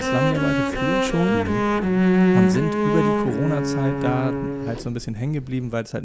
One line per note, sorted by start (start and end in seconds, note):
0.00 0.35 C4
0.35 0.71 C#4
0.75 1.09 C4
1.09 1.46 A#3
1.46 1.82 G#3
1.82 2.54 F#3
2.56 3.28 G#3
3.28 4.73 C#3